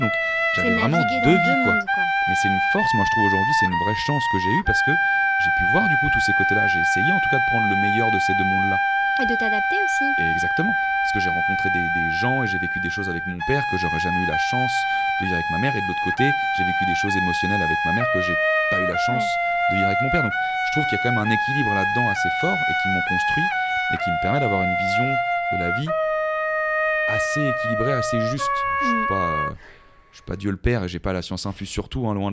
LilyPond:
\new Staff \with { instrumentName = "trumpet" } { \time 4/4 \tempo 4 = 65 e''4 f''4 g''4 a''4 | ais''4 g''2.~ | g''1~ | g''2~ g''8 gis''4 g''8~ |
g''8 gis''4 g''4 gis''4 dis''8~ | dis''8 f''4. fis''4 gis''4 | fis''4 gis''8 fis''8 f''2 | dis''2~ dis''8. cis''4~ cis''16 | }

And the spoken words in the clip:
Donc j'avais vraiment deux vies deux quoi. mondes, quoi. Mais c'est une force, moi je trouve aujourd'hui, c'est une vraie chance que j'ai eue parce que j'ai pu voir du coup tous ces côtés-là. J'ai essayé en tout cas de prendre le meilleur de ces deux mondes-là. Et de t'adapter aussi. Et exactement. Parce que j'ai rencontré des, des gens et j'ai vécu des choses avec mon père que j'aurais jamais eu la chance de vivre avec ma mère. Et de l'autre côté, j'ai vécu des choses émotionnelles avec ma mère que j'ai pas eu la chance de vivre avec mon père. Donc je trouve qu'il y a quand même un équilibre là-dedans assez fort et qui m'ont construit et qui me permet d'avoir une vision de la vie assez équilibrée, assez juste. Je suis Mm. pas. euh, je suis pas Dieu le Père et j'ai pas la science infuse surtout, hein, loin